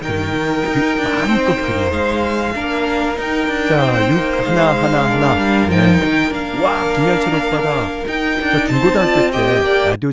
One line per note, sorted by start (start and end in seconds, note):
0.00 0.63 D#3
0.00 2.53 D#4
0.00 1.26 A#4
0.00 1.91 G5
0.66 0.97 D#4
0.97 1.25 D4
1.25 1.57 C4
1.25 2.52 C5
1.59 1.91 A#3
1.91 2.54 G#3
1.91 3.19 F5
2.54 3.17 A#3
2.54 3.14 D4
2.54 3.78 A#4
3.14 5.04 D#4
3.14 3.47 D#4
3.14 4.43 G5
3.47 3.78 D4
3.78 4.12 C4
3.78 5.05 C5
4.12 4.44 A#3
4.43 5.37 G#3
4.43 5.70 F5
5.07 5.69 D4
5.07 8.71 A#4
5.37 5.67 G3
5.67 5.99 F3
5.67 6.30 D#4
5.67 6.33 G5
6.03 6.31 D#3
6.30 8.04 A#3
6.30 8.04 D4
6.30 8.07 F5
8.07 9.01 D#4
8.07 8.39 D#4
8.07 8.67 G5
8.41 8.70 D4
8.67 9.61 C4
8.67 8.98 C5
8.67 9.31 A5
8.98 9.32 F4
8.98 9.29 D5
9.31 9.95 G4
9.31 9.63 D#5
9.31 9.95 G5
9.61 9.92 A#3
9.61 9.96 D5